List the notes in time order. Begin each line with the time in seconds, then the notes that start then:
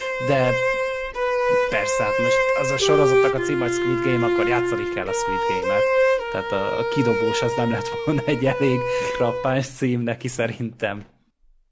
0.00 C5
1.14 B4
1.69 C5
2.80 G4
3.36 F4
5.06 A#4
5.62 C5
6.18 A#4
8.44 B4